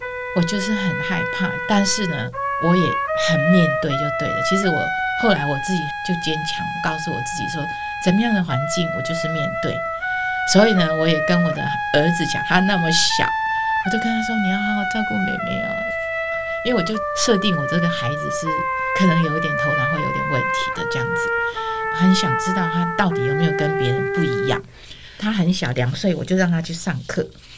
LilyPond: \new Staff \with { instrumentName = "trumpet" } { \time 4/4 \tempo 4 = 78 b'2. cis''4 | dis''4 e''4 fis''4 gis''4~ | gis''2. e''4~ | e''4 fis''4 dis''4 gis''4~ |
gis''4 a''4 fis''2 | e''2 d''2 | c''4 d''4 c''4 ais'4 | a'2 g'2 | }